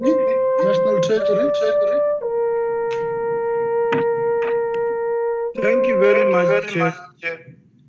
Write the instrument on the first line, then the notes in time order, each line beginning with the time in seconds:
horn
0.00 C5
1.15 D5
2.21 A#4
5.55 C5